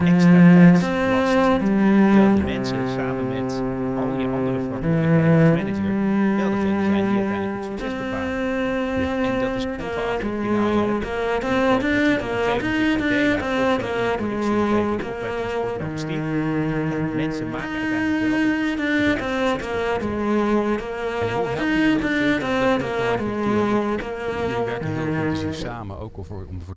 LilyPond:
\new Staff \with { instrumentName = "cello" } { \time 4/4 \tempo 4 = 75 f4 c'4 g4 c4~ | c2 e4 g4~ | g4.~ g16 c'2~ c'16~ | c'16 ais8 gis4 ais8 c'8 d'8 ais8 dis'16~ |
dis'16 d'8 c'8 ais8 gis4 ais4 dis16~ | dis2 dis'4. d'8 | c'8 ais8 gis4 ais4 dis'8 d'8 | c'8 ais8 gis4 ais4 dis4 | }